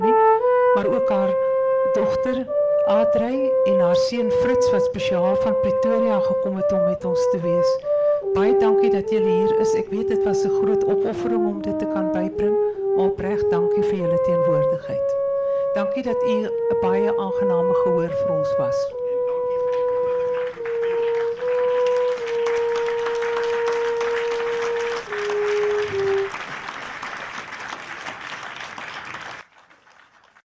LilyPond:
\new Staff \with { instrumentName = "horn" } { \time 4/4 \tempo 4 = 73 a'8 b'8 c''2 d''4 | c''4 b'4 c''2 | d''8 b'8 c''8 d''8 g'4 a'4 | g'4. f'8 dis'4 gis'8 g'8 |
gis'4 c''4 cis''4. b'8 | ais'4 b'4 cis''4 b'4~ | b'4 ais'4 b'4 ais'4~ | ais'2~ ais'8 gis'4 g'8 | }